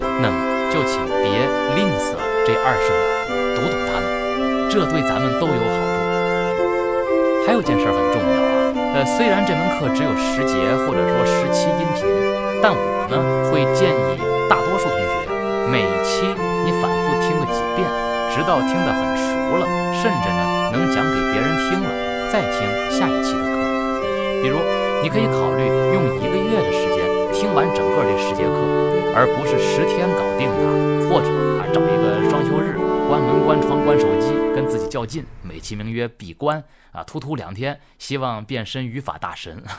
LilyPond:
<<
  \new Staff \with { instrumentName = "violin" } { \time 4/4 \tempo 4 = 55 c''4 d''4 f''2 | e''4 f''4 c''4 d''4 | f''4 e''4 d''2 | c''4 f''4 e''4 a''4 |
g''2 a''4 g''4 | f''4 e''4 d''4 c''4 | d''4 b'4 a'4 b'4 | a'4 g'4 fis'4 e'4 | }
  \new Staff \with { instrumentName = "violin" } { \time 4/4 g'2 c''4 d''4~ | d''8 e''16 d''16 c''2 b'8 c''8 | d''4. c''4. b'4 | g'4 c''4 ais'4 a'4 |
d''4 c''4. d''8 e''4 | d''4. c''4 b'8 g'4 | a'4 g'4 fis'8 a'4 g'8~ | g'8 fis'8 e'4 d'2 | }
  \new Staff \with { instrumentName = "trombone" } { \time 4/4 e'4 d'4 a'4 g'4~ | g'4 a'4. g'8 f'8 e'8 | d'4 e'8 g'8 a'8 d'8 g'8 f'8 | e'4 f'4 g'4 f'4~ |
f'4 e'4 f'4 g'4~ | g'2~ g'8 f'8 e'4 | d'1~ | d'8. c'16 b8 a16 g16 a2 | }
  \new Staff \with { instrumentName = "tuba" } { \time 4/4 c'4 b4 a4 b4 | c'4 f4 f'8 e'8 d'8 c'8 | b4 c'4 f4 g4 | c4 a4 g4 f4 |
ais4 c'4 f4 c'4 | b4 c'4 g4 c4 | fis4 g4 d8 fis8 g4 | d4 e4 fis8 g8 a4 | }
>>